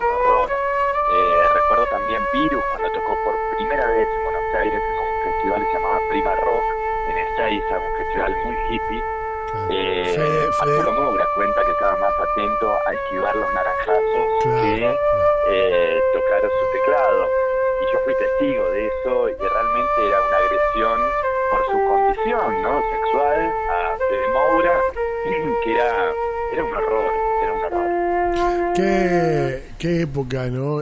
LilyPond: \new Staff \with { instrumentName = "flute" } { \time 4/4 \tempo 4 = 65 b'8 cis''8 d''4 cis''4 a'4~ | a'1~ | a'2. d''4~ | d''2 cis''4 a'4 |
d''4 c''2.~ | c''4 d''2 c''8 g'8 | a'2 c''4 ais'4~ | ais'4 a'4 f'2 | }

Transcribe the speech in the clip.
un horror. Eh, recuerdo también Virus cuando tocó por primera vez en Buenos Aires en un festival que se llamaba Prima Rock, en Ezeiza, un festival muy hippie. Claro. Eh, Fede- Fede- Marcelo Moura cuenta que estaba más atento a esquivar los naranjazos Claro, que eh, tocar su teclado. Y yo fui testigo de eso y realmente era una agresión por su condición no sexual a Fede Moura, que era, era un horror, era un horror. Qué, qué época, ¿no?